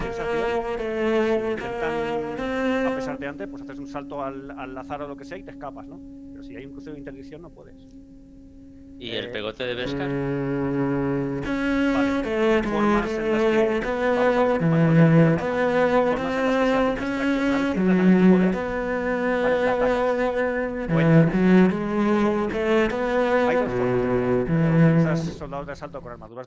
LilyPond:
\new Staff \with { instrumentName = "cello" } { \time 4/4 \tempo 4 = 76 ais4 a4 ais4 c'4 | cis'1~ | cis'1~ | cis'8 cis2 cis'4 a8 |
gis8 a4 b4 e4 b8~ | b8 c'4 cis'4 fis4 b8~ | b2~ b8 e8 fis8 gis8~ | gis8 a8 b4 b,4 e4 | }